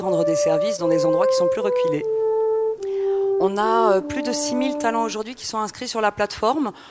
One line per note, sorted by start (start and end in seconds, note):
0.00 0.78 D5
0.78 1.57 C5
1.57 1.97 B4
1.97 2.77 A4
2.78 3.58 G4
3.59 3.98 F#4
3.98 5.18 D4